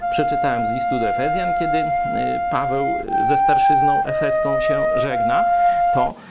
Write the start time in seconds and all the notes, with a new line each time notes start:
0.00 F5
3.06 G5
4.05 D#5
5.07 F5